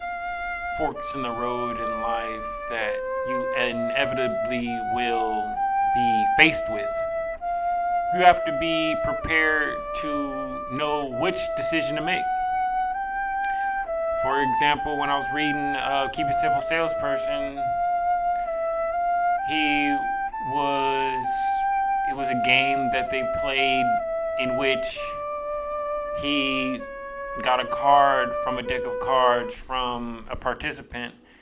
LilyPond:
\new Staff \with { instrumentName = "flute" } { \time 4/4 \tempo 4 = 65 f''4 d''2 c''4 | e''4 fis''4 g''4 e''4 | f''4 e''4 d''2 | e''4 fis''4 g''4 e''8 a''8 |
g''4. f''8 e''4 f''4 | e''8 f''8 g''4 a''4 g''4 | f''4 e''8 f''8 e''4 d''4~ | d''4 cis''4 d''4 b'4 | }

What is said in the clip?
forks in the road in life that you inevitably will be faced with. You have to be prepared to know which decision to make. For example, when I was reading uh, Keep It Simple Salesperson, he was, it was a game that they played in which he got a card from a deck of cards from a participant,